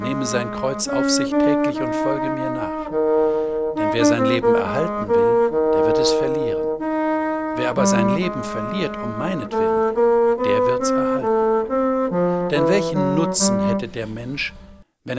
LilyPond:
\new Staff \with { instrumentName = "bassoon" } { \time 4/4 \tempo 4 = 139 gis2 cis'4 d'4 | dis'2~ dis'8. dis4~ dis16~ | dis8. dis'8 d'8 c'8 ais8 gis4 ais16~ | ais8. dis2. dis'16~ |
dis'2 g4 gis4~ | gis2 a4 ais4 | b4 c'4 a4 c'4 | f4 e4 fis4 g4 | }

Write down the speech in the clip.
nehme sein Kreuz auf sich täglich und folge mir nach. Denn wer sein Leben erhalten will, der wird es verlieren. Wer aber sein Leben verliert um meinetwillen, der wird's erhalten. Denn welchen Nutzen hätte der Mensch, wenn